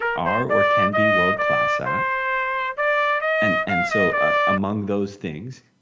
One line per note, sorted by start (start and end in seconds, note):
0.00 0.22 A#4
0.25 0.48 C5
0.49 0.92 D5
0.92 1.37 D#5
1.37 1.83 D5
1.85 2.76 C5
2.76 3.20 D5
3.20 3.66 D#5
3.68 3.90 F5
3.90 4.12 D#5
4.12 4.58 D5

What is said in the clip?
are or can be world class at. And, and so, uh, among those things,